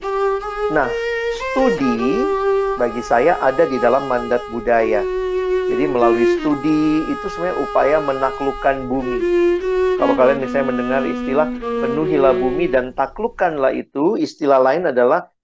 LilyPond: \new Staff \with { instrumentName = "viola" } { \time 4/4 \tempo 4 = 150 g'4 gis'4 ais'4. c''8 | ais'8 gis'8 g'2 gis'4~ | gis'1 | fis'2. f'4 |
dis'16 gis'2.~ gis'8.~ | gis'2~ gis'8 fis'8 f'4 | fis'4 cis'8 ais8 b2~ | b4 ais4 fis2 | }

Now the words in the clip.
Nah, studi bagi saya ada di dalam mandat budaya. Jadi melalui studi itu sebenarnya upaya menaklukkan bumi. Kalau kalian misalnya mendengar istilah penuhilah bumi dan taklukkanlah itu, istilah lain adalah